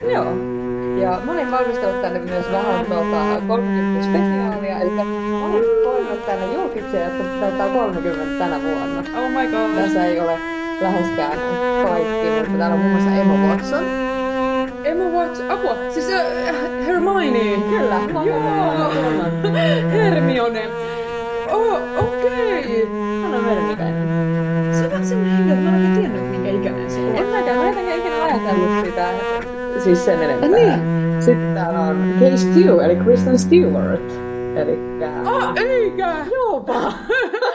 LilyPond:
\new Staff \with { instrumentName = "cello" } { \time 4/4 \tempo 4 = 53 b,4 b4 ais8 gis8 g4 | gis4 ais4 c'4 cis'4 | dis'4 e'4 b8 a8 g4 | c'4 b2 gis4 |
dis4 e4 ais4 b4 | gis4 e4 fis4 b,4 | b8 ais8 gis8 ais8 b4 e4 | fis4 fis,4 b,2 | }